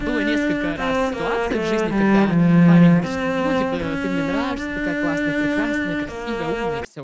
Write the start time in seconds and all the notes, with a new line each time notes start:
0.00 D4
0.77 C4
1.13 A#3
1.53 A3
1.91 G3
2.28 F3
3.02 C4
3.82 C#4
4.57 D4
6.08 A#3